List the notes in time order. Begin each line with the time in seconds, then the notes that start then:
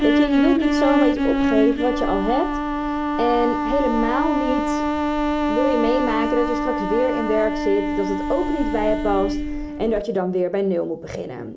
0.00 D4
0.28 C#4
0.60 D4
1.16 C#4
1.77 D4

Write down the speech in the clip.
Weet je, je wilt niet zomaar iets opgeven wat je al hebt. En helemaal niet wil je meemaken dat je straks weer in werk zit. Dat het ook niet bij je past. En dat je dan weer bij nul moet beginnen.